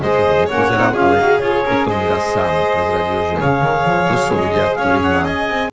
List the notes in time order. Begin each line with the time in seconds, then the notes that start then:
0.00 G#3 G#4 C5 D#5
0.46 A#3 C#4 C#5 F#5
0.73 C4 D#4
0.91 C#4 F4 G#4 F5
1.16 D#4 F#4
1.39 F4 G#4 C#5
1.65 C#4 A#4
1.86 G#3 C5 D#5
3.38 C#3 C#5 F5
3.62 D#3
3.84 F3
4.07 F#3
4.33 G#3 D#5
4.53 C5
4.75 C#4 C#5 F5
5.02 F#5
5.24 D#5 G#5
5.49 C4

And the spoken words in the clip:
do toho nepozeral, ale potom mi raz sám prezradil, že to sú ľudia, ktorých má